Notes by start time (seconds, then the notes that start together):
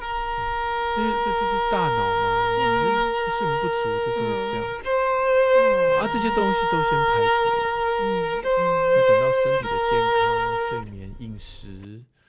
0.00 A#4
4.84 C5
6.03 A#4
8.43 C5
9.63 A#4